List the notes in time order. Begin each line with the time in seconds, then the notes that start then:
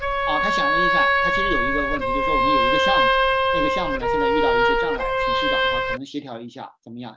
0.00 C#5
2.00 C5
4.01 A#4
4.98 C5